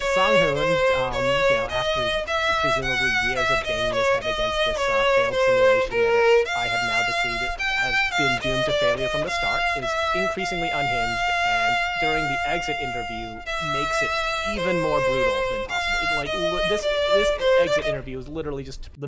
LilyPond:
\new Staff \with { instrumentName = "violin" } { \time 4/4 \tempo 4 = 107 cis''4 c''4 cis''4 dis''4 | e''4 fis''4 e''8 dis''8 cis''8 dis''8~ | dis''8 cis''4 c''4 ais'4 f''8~ | f''4. g''4 f''8 dis''8 d''8 |
dis''8 f''4 e''4 f''4.~ | f''1 | e''2 c''2 | f''4 dis''4 d''4 c''8 d''16 dis''16 | }